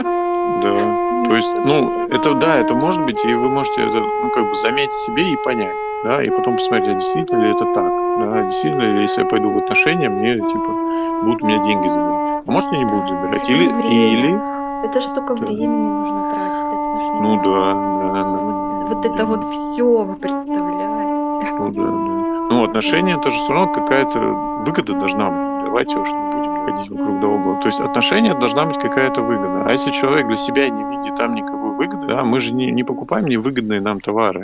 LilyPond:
\new Staff \with { instrumentName = "saxophone" } { \time 4/4 \tempo 4 = 58 f'2 dis'4 gis'4~ | gis'2 fis'4 f'4 | fis'2 e'4 d'4 | cis'2. d'4~ |
d'2.~ d'8 cis'16 d'16~ | d'4 e'4 d'2 | cis'4 d'4 cis'2~ | cis'1 | }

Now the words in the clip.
Да, то есть, ну, это, да, это может быть, и вы можете это, ну, как бы заметить себе и понять да, и потом посмотреть, а действительно ли это так, да, действительно ли, если я пойду в отношения, мне, типа, будут у меня деньги забирать. А может, они не будут забирать. Или, или это ж столько да. времени нужно тратить. Это ж ну да, да. Вот, да, вот это вот все вы представляете. Ну да, да. Ну, отношения это же все равно какая-то выгода должна быть. Давайте уж не будем ходить вокруг да около. То есть отношения должна быть какая-то выгода. А если человек для себя не видит там никакой выгоды, да, мы же не, не покупаем невыгодные нам товары.